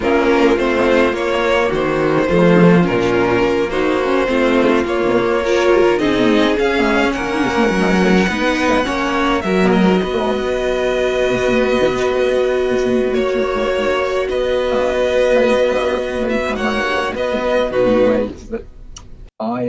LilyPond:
<<
  \new Staff \with { instrumentName = "violin" } { \time 4/4 \tempo 4 = 105 ais'4 c''4 cis''4 c''4~ | c''4 ais'4. c''4.~ | c''8 cis''2 dis''4 f''8~ | f''8 fis''2.~ fis''8~ |
fis''8 e''8 dis''2.~ | dis''2. cis''4~ | cis''4 dis''2.~ | dis''8 e''8 fis''4 dis''4 b'4 | }
  \new Staff \with { instrumentName = "violin" } { \time 4/4 f'2. fis'4 | f'2~ f'8 fis'4 f'8~ | f'4. ais'4 gis'4.~ | gis'8 ais'2 b'4 cis''8~ |
cis''8 ais'4 b'2~ b'8~ | b'2. cis''4~ | cis''4 b'2.~ | b'4 cis''4 b'4 fis'4 | }
  \new Staff \with { instrumentName = "viola" } { \time 4/4 cis'4 c'4 ais2 | a4 cis'4. dis'8 cis'8 c'8~ | c'8 ais4 f'4 dis'4 cis'8~ | cis'2~ cis'8 dis'4 cis'8~ |
cis'8 fis'2.~ fis'8~ | fis'1~ | fis'1~ | fis'2. dis'4 | }
  \new Staff \with { instrumentName = "cello" } { \time 4/4 ais4 a4 ais4 dis4 | f4 ais,4 ais4. a8~ | a8 ais2 c'4 cis'8~ | cis'8 ais4 fis4 b4 ais8~ |
ais8 fis4 b2~ b8~ | b2. ais4~ | ais4 b2.~ | b4 ais4 b4 b,4 | }
>>